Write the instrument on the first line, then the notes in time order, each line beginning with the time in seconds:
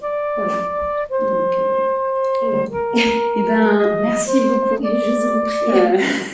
saxophone
0.00 D5
1.09 C5
2.69 A#4
3.75 D#5
4.25 C5
4.82 D5